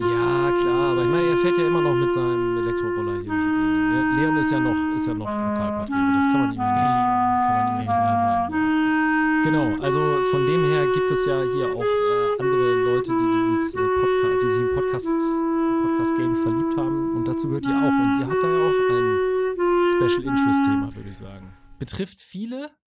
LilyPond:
\new Staff \with { instrumentName = "clarinet" } { \time 4/4 \tempo 4 = 92 f'1~ | f'4 dis'2. | gis4 cis'4 b2 | ais4 dis'2 fis'4~ |
fis'2 gis'4 fis'4 | e'4 fis'2 e'4~ | e'2. cis'4 | fis'2 f'4 cis'4 | }